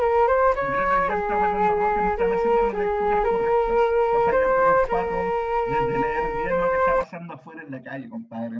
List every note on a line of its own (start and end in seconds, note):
0.00 0.27 A#4
0.27 0.54 C5
0.55 1.09 C#5
1.09 2.17 G#4
2.17 2.71 A#4
2.72 3.24 G#4
3.24 4.31 A#4
4.31 4.85 C5
4.88 6.48 A#4
6.48 7.02 C5